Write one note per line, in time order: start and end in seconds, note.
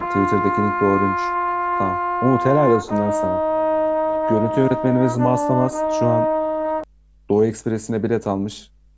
0.00 2.85 F4
2.89 5.17 D#4
5.17 5.72 D4
5.72 6.84 D#4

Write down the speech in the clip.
Twitter'daki link doğruymuş. Tamam. Umut helal olsun lan sana. Harbiden yap. Görüntü yönetmenimiz Maslamas şu an Doğu Ekspresi'ne bilet almış.